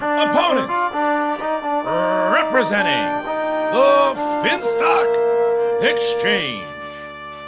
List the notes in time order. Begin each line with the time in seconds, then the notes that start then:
0.00 D4
0.46 C4
0.68 F4
0.92 D4
1.40 D#4
1.62 D4
1.84 D#4
2.78 D4
3.25 D#4
4.14 D4
4.60 A#3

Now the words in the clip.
opponent, representing the Finstock Exchange,